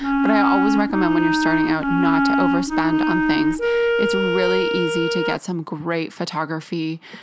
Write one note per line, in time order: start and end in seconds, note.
0.00 0.89 C#4
0.89 1.78 D#4
1.78 2.67 C#4
2.67 3.56 D#4
3.59 5.38 A#4